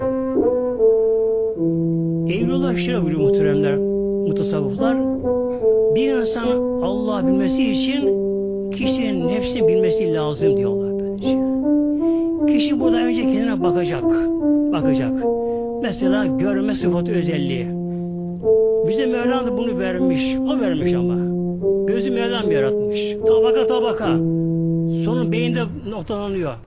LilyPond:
\new Staff \with { instrumentName = "tuba" } { \time 4/4 \tempo 4 = 75 c'8 b8 a4 e4 f4 | g2 c'8 b8 a4 | b4 c'4 g4 c'8 b8 | a4 g4 c'8 d'8 e'8 d'8 |
e'8 c'8 f'8 e'8 d'8 c'8 ais4 | c'4 f2 a4 | b4 c'4 f4 g4 | gis4 a4 e2 | }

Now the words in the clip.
Eylullah şöyle buyuruyor muhteremler, mutasavvıflar. Bir insan Allah bilmesi için kişinin nefsini bilmesi lazım diyorlar bence. Kişi burada önce kendine bakacak. Bakacak. Mesela görme sıfatı özelliği. Bize Mevlam da bunu vermiş. O vermiş ama. Gözü Mevlam yaratmış. Tabaka tabaka. Sonun beyinde noktalanıyor.